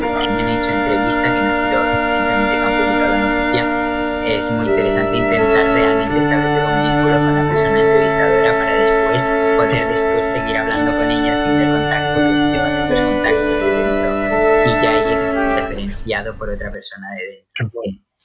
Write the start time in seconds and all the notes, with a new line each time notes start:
0.00 A#3 D4 A#4 F5
4.64 G3 E5
5.36 A3 C#4 A4
6.07 D3 D4 F#5
7.50 A3 C#4 E5
10.73 D4 F#5
11.45 D3
12.15 D4
12.53 C#4
12.87 B3 B4
13.26 A3
13.60 G3 E5
14.30 A3 A4
15.03 C#4
15.34 G4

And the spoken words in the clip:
que me han hecho entrevista, que no ha sido simplemente que han publicado la noticia, es muy interesante intentar realmente establecer un vínculo con la persona entrevistadora para después poder después seguir hablando con ella, seguir el contacto, que eso te pase otros contactos de dentro y ya ir referenciado por otra persona de dentro.